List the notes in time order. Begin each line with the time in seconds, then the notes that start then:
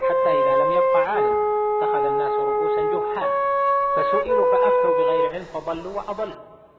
0.00 C5
1.08 G#4
3.18 C#5
4.25 B4